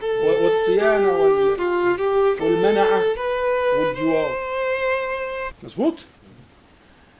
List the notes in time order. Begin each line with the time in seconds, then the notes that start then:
0.00 A4
0.79 G4
1.58 F4
1.97 G4
2.39 A4
3.16 B4
3.94 C5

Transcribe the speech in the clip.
والصيانة وال والمنعة والجوار. مظبوط؟